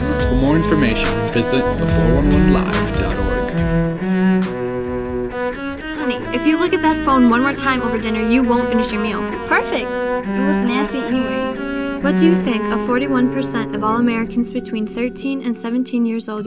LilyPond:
\new Staff \with { instrumentName = "cello" } { \time 4/4 \tempo 4 = 135 b4 gis4 ais4 b4 | e4 fis4 gis8 ais8 b4 | e4 fis4 b,2 | b8 cis'8 dis'8 b8 e'4 dis'4 |
e'8 dis'8 cis'8 b8 ais4 b4 | ais8 gis8 ais4 b4 g4 | gis8 ais8 c'4 cis'4 fis4 | gis4 cis2. | }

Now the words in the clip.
For more information, visit the411live.org. Honey, if you look at that phone one more time over dinner, you won't finish your meal. Perfect. It was nasty anyway. What do you think of 41% of all Americans between 13 and 17 years old